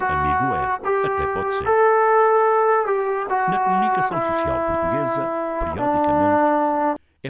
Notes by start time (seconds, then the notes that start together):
0.00 F#4
0.84 G4
1.65 A4
2.85 G4
3.29 F#4
4.11 E4
5.76 D4